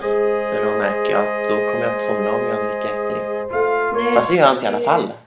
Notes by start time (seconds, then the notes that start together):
0.00 G#3 G#4 C5 D#5
3.49 A3 F4 F5
3.91 A#3 A#4 C#5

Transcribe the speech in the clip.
För då märker jag att då kommer jag inte somna om jag dricker efter det. Nej, Fast det gör jag inte i alla fall.